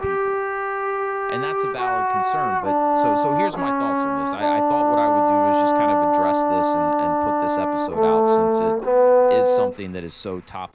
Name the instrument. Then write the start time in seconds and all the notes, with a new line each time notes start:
trombone
0.00 G4
1.78 F#4
2.64 D4
3.56 C#4
4.39 D4
7.94 A3
8.83 B3